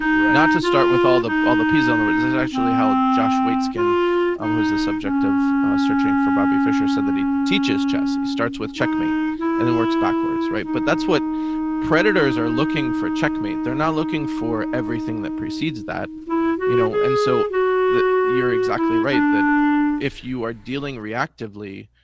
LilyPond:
\new Staff \with { instrumentName = "clarinet" } { \time 4/4 \tempo 4 = 96 dis'4 f'4 dis'2 | c'2 f'4 dis'4 | cis'1~ | cis'2 dis'4 e'4~ |
e'4 dis'2.~ | dis'1~ | dis'2 e'8 fis'8 gis'4 | fis'2 e'8 d'4. | }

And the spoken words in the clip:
right. Not to start with all the all the pieces on the board this is actually how josh waitzkin um, who's the subject of uh, searching for bobby fischer said that he teaches chess. He starts with checkmate and then works backwards right? But that's what predators are looking for checkmate. They're not looking for everything that precedes that you know? And so the, you're exactly right that if you are dealing reactively